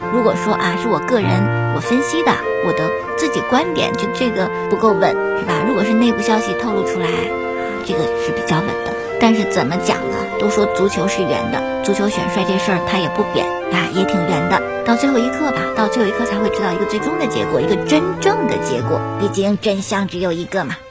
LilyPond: <<
  \new Staff \with { instrumentName = "trumpet" } { \time 4/4 \tempo 4 = 99 c''2 ais'4 d''4 | dis''4 d''4 c''2 | ais'4 c''4 d''4 f''4~ | f''4 d''2 e''4 |
f''2 g''2 | a''2~ a''8 g''8 f''4~ | f''16 g''16 f''8 e''4 d''4 c''4~ | c''4 b'8 a'8 b'4 a'4 | }
  \new Staff \with { instrumentName = "horn" } { \time 4/4 a'2 f'4 ais'4 | c''4 ais'2 a'4 | g'4 f'2.~ | f'2. g'4 |
a'8 ais'8 c''4 d''4 c''4~ | c''2. d''4~ | d''4. c''4 b'4 gis'8 | a'2 gis'4 e'4 | }
  \new Staff \with { instrumentName = "trombone" } { \time 4/4 f'2 d'4 f'4~ | f'1 | d'8 dis'8 d'8 c'8 ais4 c'8 ais8 | c'4 ais2. |
c'4 f'2 e'4 | f'2~ f'8 g'8 a'4 | g'2 a'8 e'4. | fis'4 b8 cis'8 d'4 cis'4 | }
  \new Staff \with { instrumentName = "tuba" } { \time 4/4 f2 ais,4 ais4 | a4 ais4 f2 | g4 a4 ais4 a4~ | a4 ais2 g4 |
f8 g8 a4 ais4 c'4 | f2 f'8 e'8 d'8 c'8 | b4 c'4 fis8 gis8 a4 | dis4 e2 a,4 | }
>>